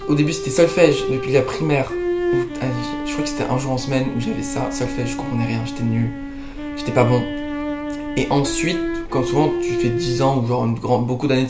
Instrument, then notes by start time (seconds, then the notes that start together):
viola
0.00 G4
1.89 F4
2.48 D4
3.77 C#4
6.55 D4
8.43 E4
9.10 F4